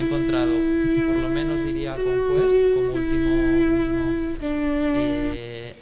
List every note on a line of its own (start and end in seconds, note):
0.00 1.93 E4
1.95 2.93 F#4
2.93 4.39 E4
4.40 5.36 D4